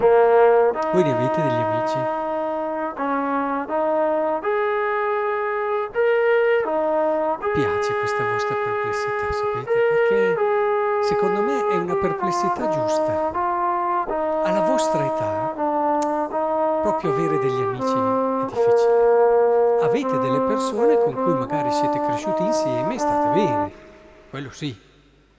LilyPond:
\new Staff \with { instrumentName = "trombone" } { \time 4/4 \tempo 4 = 81 ais4 dis'2. | cis'4 dis'4 gis'2 | ais'4 dis'4 gis'2~ | gis'4 ais'4 gis'2 |
g'8 f'8 dis'4 f'4 dis'4~ | dis'4 d'4 dis'4 g'4 | c'4 ais2 c'4 | ais8 c'8 d'4 dis'4 d'4 | }